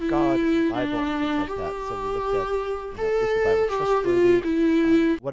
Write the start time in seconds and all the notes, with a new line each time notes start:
0.00 E4
0.74 D4
1.47 G4
2.97 A4
3.69 G4
4.04 F4
4.43 E4